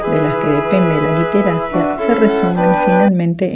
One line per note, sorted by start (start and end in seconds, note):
0.00 1.42 E3
0.00 1.68 G#4
0.00 1.97 B4
0.00 2.26 E5
1.42 1.70 E4
1.71 1.97 D4
1.71 1.97 F#4
1.97 2.53 C#4
1.97 2.54 E4
1.97 2.54 A4
2.26 2.54 F#5
2.54 3.08 B3
2.54 3.08 D4
2.54 3.08 B4
2.54 3.08 G5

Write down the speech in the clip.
de las que depende la literacia se resumen finalmente